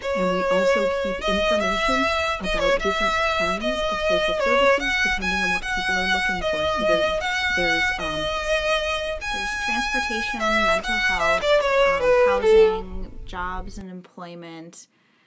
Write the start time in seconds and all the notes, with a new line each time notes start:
0.02 C#5
1.21 D#5
1.60 E5
2.43 D#5
2.59 C#5
2.79 E5
3.61 D#5
4.39 C#5
4.79 F#5
5.21 G#5
5.62 F#5
6.41 D#5
7.20 F#5
7.99 D#5
9.21 G#5
10.39 E5
10.83 F#5
11.19 E5
11.41 D5
11.61 C#5
12.00 B4
12.41 A4